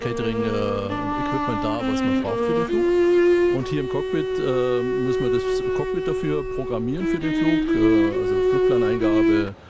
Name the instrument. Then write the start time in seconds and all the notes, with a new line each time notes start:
viola
0.00 A#3
0.89 D4
1.79 C4
2.27 A#3
2.68 F4
3.59 F#4
7.00 E4
7.21 D#4
7.66 E4
8.11 F#4
9.00 E4